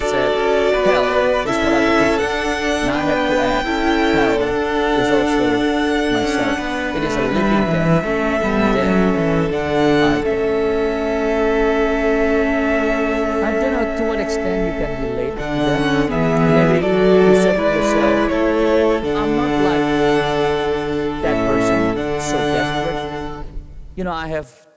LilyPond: <<
  \new Staff \with { instrumentName = "violin" } { \time 4/4 \tempo 4 = 82 d''2 e''4 fis''4 | g''2 fis''2~ | fis''2 e''2~ | e''4 fis''4 e''2~ |
e''1~ | e''4 fis''4 e''4 d''4~ | d''4 cis''4 fis''2~ | fis''4 e''4 fis''2 | }
  \new Staff \with { instrumentName = "violin" } { \time 4/4 a'4 b'4 a'2 | b'4 a'2.~ | a'4 b'2 a'4~ | a'1~ |
a'1~ | a'2 gis'4 a'4 | b'4 a'2.~ | a'1 | }
  \new Staff \with { instrumentName = "viola" } { \time 4/4 fis'2 e'4 d'4~ | d'4 e'4 d'2~ | d'2. cis'8 b8 | cis'4 d'4 cis'2~ |
cis'1~ | cis'4 d'8 cis'8 b4 fis'4 | e'2 d'2~ | d'4 cis'4 d'2 | }
  \new Staff \with { instrumentName = "cello" } { \time 4/4 d'8 cis'8 b4 cis'4 d'4 | b4 cis'4 d'2~ | d'8 cis'8 b8 a8 g8 e8 a8 g8 | fis8 e8 d4 a2~ |
a1~ | a4 d4 e4 fis4 | gis4 a4 d2~ | d4 a,4 d2 | }
>>